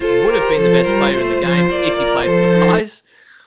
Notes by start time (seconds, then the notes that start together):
0.00 F4 A4 C5
0.28 G4 A#4
0.56 F3 F4 A4
0.82 G3 A#4
1.12 A3 C5
1.42 F3
1.70 A#3 D5
1.96 A#4
2.21 F3 A4 C5
2.52 D#4